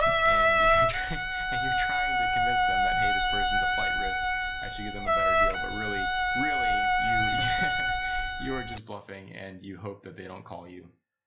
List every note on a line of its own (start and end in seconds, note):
0.00 0.92 E5
0.93 5.06 F#5
5.06 5.52 E5
5.53 8.76 F#5